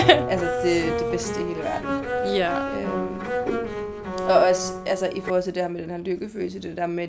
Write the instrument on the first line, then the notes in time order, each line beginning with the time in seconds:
double bass
0.00 B2
0.40 B3
0.82 A#3
1.24 G#3
1.63 D#4
1.83 C#4
2.04 B3
2.45 C#4
2.83 F#3
3.26 B3
3.49 A#3
3.65 G#3
4.05 F#3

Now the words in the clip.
altså det, det bedste i hele verden. ja. Øhm, og også altså, i forhold til det her med den her lykkefølelse, det der med